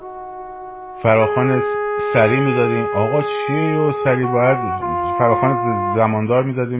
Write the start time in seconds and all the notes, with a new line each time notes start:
0.00 F#4
1.19 G#4
4.22 F#4
4.81 F4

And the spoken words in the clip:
فراخان سری می‌دادیم. آقا چیه و سری؟ باید فراخان زماندار می‌دادیم.